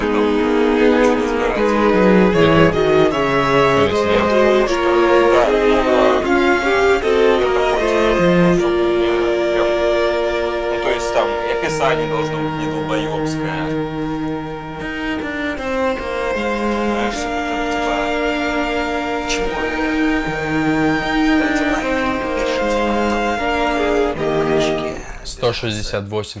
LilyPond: <<
  \new Staff \with { instrumentName = "violin" } { \time 4/4 \tempo 4 = 77 gis'2 b'4 cis''8 dis''8 | e''4 dis''4 cis''4 dis''4 | f''4 dis''2 d''4~ | d''2. g''4~ |
g''1~ | g''4 f''2.~ | f''4 g''2.~ | g''4 f''2 dis''4 | }
  \new Staff \with { instrumentName = "violin" } { \time 4/4 dis'2 gis'2 | cis''4 c''4 ais'4 gis'8 fis'8 | f'8 g'8 a'8 ais'8 c''4 ais'4~ | ais'1~ |
ais'1 | c''2 ais'2~ | ais'1 | c''2 ais'8 gis'8 g'4 | }
  \new Staff \with { instrumentName = "viola" } { \time 4/4 b2 dis'4 e'8 fis'8 | gis'4. fis'8 f'4 dis'4 | cis'4 fis'4 f'2~ | f'2. dis'4~ |
dis'1~ | dis'2 d'2~ | d'4 dis'2.~ | dis'2 d'4 ais4 | }
  \new Staff \with { instrumentName = "cello" } { \time 4/4 gis8 ais8 b8 ais8 gis8 fis8 e8 dis8 | cis4 gis4 ais4 c'4 | cis'4 c'8 ais8 a8 f8 ais4~ | ais2. dis4~ |
dis2. dis'8 d'8 | c'8 ais8 gis4 ais2~ | ais4 dis'4 dis4 dis'8 d'8 | c'8 ais8 gis4 ais4 dis4 | }
>>